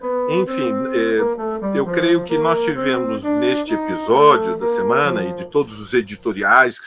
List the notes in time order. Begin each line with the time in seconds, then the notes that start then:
0.00 B3
0.45 C4
1.17 A#3
1.36 A3
1.60 G3
1.84 F3
2.28 A#3
2.74 C4
3.23 D4
3.67 D#4
4.12 A3
4.59 A#3
5.03 F3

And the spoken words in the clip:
Enfim, eh, eu creio que nós tivemos neste episódio da semana e de todos os editoriais que